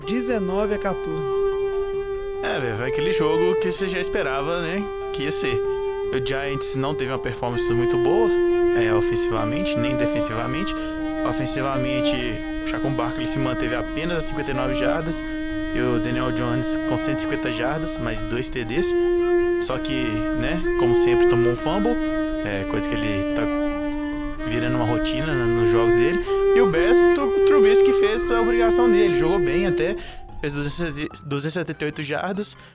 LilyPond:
\new Staff \with { instrumentName = "viola" } { \time 4/4 \tempo 4 = 64 g'2. a'4 | g'1 | f'2 d'4 dis'4~ | dis'8 d'8 dis'2~ dis'8 d'8 |
dis'1 | f'4 dis'4 f'4 dis'4 | d'2 dis'4 f'4 | g'8 f'8 g'4 f'2 | }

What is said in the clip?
19 a 14. É, velho, foi aquele jogo que você já esperava, né? Que ia ser. O Giants não teve uma performance muito boa, é, ofensivamente, nem defensivamente. Ofensivamente, Chacon Barkley se manteve apenas a 59 jardas e o Daniel Jones com 150 jardas, mais dois TDs. Só que, né, como sempre, tomou um fumble, é, coisa que ele tá virando uma rotina nos jogos dele. E o Bess, Trubisky fez a obrigação dele, jogou bem até, fez 270 278 jardas,